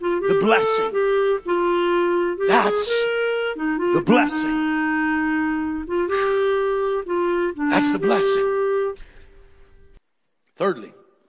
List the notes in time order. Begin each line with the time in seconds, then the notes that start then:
0.00 F4
0.21 G4
0.43 A4
0.91 G4
1.45 F4
2.37 G4
2.59 G#4
2.86 A#4
3.56 D#4
3.77 F4
4.06 D4
4.29 D#4
5.86 F4
6.07 G4
7.05 F4
7.54 D4
7.99 G4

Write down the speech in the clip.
the blessing. That's the blessing. That's the blessing. Thirdly,